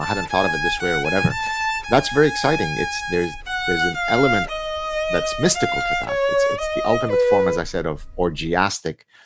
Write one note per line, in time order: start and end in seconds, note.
0.00 0.26 A5
0.29 0.79 G#5
0.79 1.05 F#5
1.05 1.30 G#5
1.30 1.83 A5
1.83 3.41 G#5
3.46 3.94 F#5
3.94 4.47 F5
4.48 5.54 D#5
5.54 6.06 F5
6.07 6.58 C#5
6.58 7.09 D#5
7.09 7.61 B4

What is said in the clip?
I hadn't thought of it this way or whatever." That's very exciting. It's there's there's an element that's mystical to that. It's it's the ultimate form, as I said, of orgiastic